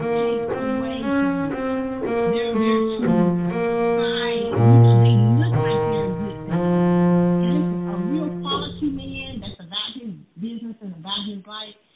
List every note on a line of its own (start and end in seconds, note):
0.00 0.50 A#3
0.53 1.01 C4
1.01 1.51 C#4
1.53 2.03 C4
2.06 2.53 A#3
2.53 3.03 A3
3.05 3.51 F3
3.51 4.51 A#3
4.55 5.54 A#2
5.54 6.52 D#3
6.52 8.52 F3